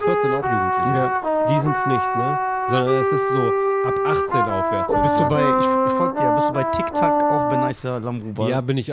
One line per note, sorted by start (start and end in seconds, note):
0.00 0.41 G#4
0.42 1.23 F#4
1.23 1.64 D#4
1.65 2.86 F#4
2.86 4.29 G4
4.30 4.48 F4
4.48 4.89 E4
4.91 5.32 D4
5.32 6.14 C4
6.14 6.53 D4
6.53 6.92 E4
6.92 7.73 D4